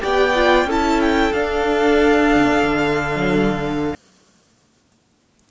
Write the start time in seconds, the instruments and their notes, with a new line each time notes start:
0.00 cello B3, viola G4, violin D5 G5
0.35 viola F4
0.64 cello C#4, viola E4, violin A4
0.71 violin A5
1.00 violin G5
1.32 cello D4, viola D4, violin F5
2.62 cello D3